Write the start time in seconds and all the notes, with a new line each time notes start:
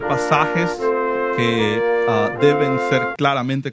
0.00 A#3 D4 F4 A#4
0.78 A3 C4 C5
1.56 A#3 D5
2.36 A3 C4 F5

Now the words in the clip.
pasajes que ah, deben ser claramente